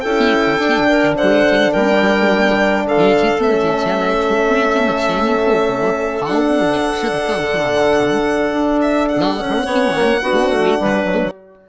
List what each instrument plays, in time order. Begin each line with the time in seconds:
0.00 bassoon C#4, horn E4, clarinet A4, violin G5
0.58 bassoon D4, horn D4
0.88 clarinet A#4
1.15 bassoon D3, clarinet C5, violin F#5
1.72 bassoon G3, clarinet A#4, violin G5
2.85 bassoon D3, clarinet A4, violin F5
3.39 bassoon A3, horn C#4, violin E5
6.24 bassoon D4, horn D4, violin F#5
7.42 bassoon D3
8.52 bassoon D4
8.81 violin E5
9.08 violin F#5
9.38 bassoon C#4
9.63 bassoon B3, horn C#4, clarinet C#5
9.93 bassoon A#3
10.21 bassoon B3, horn D4, clarinet F#4
10.49 bassoon A3
10.79 bassoon G3, clarinet B4
11.04 bassoon F#3